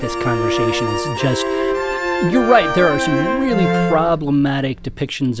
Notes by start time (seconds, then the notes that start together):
0.00 A#3 F4 D5 A#5
1.15 E4 G4 C5
1.74 F4 A5
2.01 F4
2.28 A#3 D5 G5
2.60 E4
2.77 D4
2.88 C4 E4 C5
3.47 F3 A4 F5